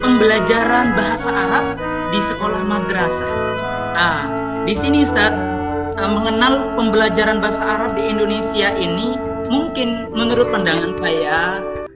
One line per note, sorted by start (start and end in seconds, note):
0.00 0.58 G#3
0.00 0.28 G#4
0.00 0.29 B4
0.00 0.59 D#5
0.30 0.56 F#4
0.30 0.60 A#4
0.56 0.88 C#4
0.56 0.86 E4
0.56 1.18 G#4
0.56 1.16 E5
0.88 1.18 B3
0.88 1.17 D#4
1.16 1.75 A#3
1.16 1.77 C#4
1.16 1.76 C#5
1.16 1.76 F#5
1.75 2.35 B3
1.75 2.08 D#4
1.75 2.65 B4
1.75 2.36 D#5
2.10 2.38 E4
2.37 2.95 F#3
2.37 3.57 F#4
2.37 2.96 C#5
2.68 2.97 A#4
2.95 3.25 B3
2.95 4.14 B4
2.95 3.55 D#5
3.27 3.55 A3
3.55 4.14 G#3
3.55 4.15 B3
3.55 4.74 E5
4.14 4.72 A3
4.14 4.74 C#4
4.14 11.86 A4
4.72 5.02 D3
4.72 5.93 D4
4.72 5.93 F#5
5.04 5.33 E3
5.33 5.63 F#3
5.65 5.93 D3
5.93 10.08 A3
5.93 10.10 C#4
5.93 10.09 E5
10.09 11.87 D3
10.09 11.87 F#4
10.09 11.87 D5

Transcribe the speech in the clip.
pembelajaran bahasa Arab di sekolah madrasah. Ah, di sini Ustadz uh, mengenal pembelajaran bahasa Arab di Indonesia ini mungkin menurut pandangan saya